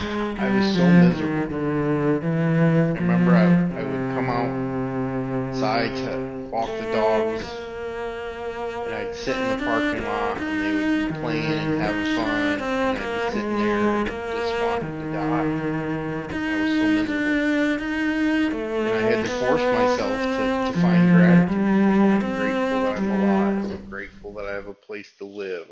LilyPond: \new Staff \with { instrumentName = "cello" } { \time 4/4 \tempo 4 = 81 gis8 g8 f8 dis8 d4 e4 | f4 c2.~ | c4 a4 ais2~ | ais8 c'8 d'8 ais8 dis'4 dis4 |
dis'8 d'8 c'8 ais8 gis4 ais4 | dis2 dis'4 d'4 | dis'4 a4 b4 c'4 | f4 g4 c'4 g4 | }